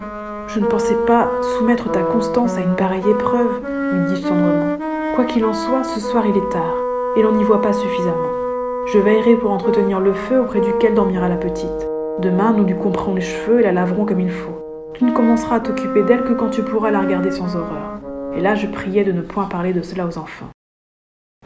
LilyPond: \new Staff \with { instrumentName = "bassoon" } { \time 4/4 \tempo 4 = 100 gis4 ais4 b4 e4 | fis4 b4 cis'4 d'4 | dis'4 e'4 b2~ | b1 |
ais8 gis4 ais4 dis4.~ | dis1~ | dis4 dis'4 c'2 | cis'4 gis4 cis2 | }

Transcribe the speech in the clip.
Je ne pensais pas soumettre ta constance à une pareille épreuve, lui dis-je tendrement. Quoi qu'il en soit, ce soir il est tard, et l'on n'y voit pas suffisamment. Je veillerai pour entretenir le feu auprès duquel dormira la petite. Demain, nous lui couperons les cheveux et la laverons comme il faut. Tu ne commenceras à t'occuper d'elle que quand tu pourras la regarder sans horreur. Et là je priais de ne point parler de cela aux enfants.